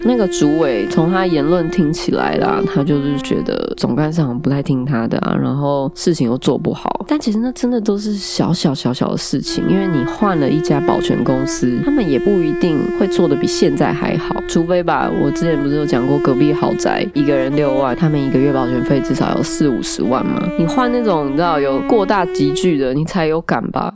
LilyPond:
\new Staff \with { instrumentName = "viola" } { \time 4/4 \tempo 4 = 84 f'2. g'4 | c'4 f'2.~ | f'1~ | f'4~ f'16 e'4 f'4. e'16~ |
e'16 f'2.~ f'8.~ | f'4 e'4 f'2 | e'8 d'8 e'2. | d'2 cis'4 fis'4 | }